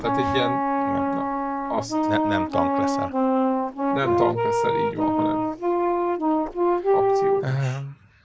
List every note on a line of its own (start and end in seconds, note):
0.00 1.86 C#4
1.87 2.48 D#4
2.48 3.09 C#4
3.09 3.71 C4
3.73 4.02 C#4
4.02 4.33 F4
4.33 4.93 A#4
4.93 5.55 D#4
5.56 6.17 F4
6.17 6.48 D#4
6.52 6.80 F4
6.80 7.42 G4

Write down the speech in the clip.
Tehát egy ilyen, igen. na, azt. Ne, nem tank leszel. Nem, nem tank leszel, így van, hanem akció. Uh,